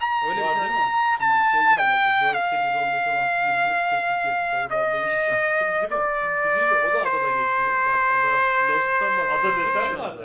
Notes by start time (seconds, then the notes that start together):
0.00 A#5
1.19 A5
1.78 G5
2.33 F5
4.70 D#5
5.90 D5
7.04 C5